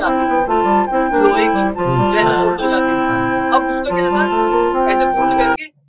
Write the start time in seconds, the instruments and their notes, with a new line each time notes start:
0.00 bassoon C4, clarinet E4, oboe C5, flute G5
0.28 bassoon B3
0.46 bassoon A3, clarinet F4, flute A5
0.63 bassoon G3
0.86 bassoon C4, clarinet E4, flute G5
1.10 bassoon A#3, clarinet D4
1.31 bassoon A3, clarinet E4
1.53 bassoon G3
1.74 bassoon F3, clarinet F4, flute A5
1.97 bassoon G3
2.15 bassoon A3
2.34 bassoon F3
2.57 bassoon C4, clarinet E4, flute G5
3.86 bassoon F3, clarinet F4, flute A5
4.10 bassoon G3
4.29 bassoon A3
4.50 bassoon A#3
4.72 bassoon C4, flute G5
5.13 bassoon C3, clarinet E4
5.35 oboe A#4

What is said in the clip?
आती थी लोहे की हम्म। जो फोल्ड हो जाती थी। हाँ, हाँ, अब उसका क्या था कि ऐसे फोल्ड करके